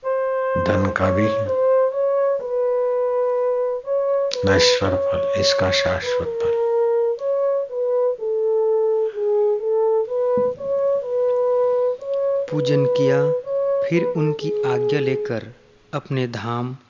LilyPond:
\new Staff \with { instrumentName = "horn" } { \time 4/4 \tempo 4 = 125 c''2 cis''4 c''4 | cis''4 b'2. | cis''4 b'4 cis''2~ | cis''8 b'8 ais'2 cis''4 |
b'4 a'2 gis'4 | a'4 b'4 cis''4 b'4~ | b'4 cis''4 b'2 | cis''4 b'8 a'8 gis'2 | }